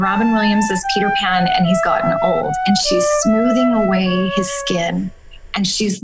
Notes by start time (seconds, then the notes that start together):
0.00 A5
0.82 G5
1.23 F#5
1.63 E5
2.42 F#5
2.84 D5
3.21 E5
4.04 C#5